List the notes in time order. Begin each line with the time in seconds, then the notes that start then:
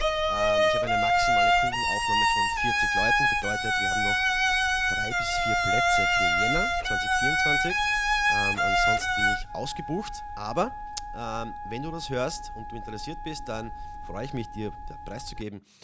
0.00 D#5
0.86 F5
1.72 A#5
2.56 G#5
3.42 F#5
5.10 F5
6.84 F#5
7.69 G#5
8.57 F5
9.00 F#5
9.42 G#5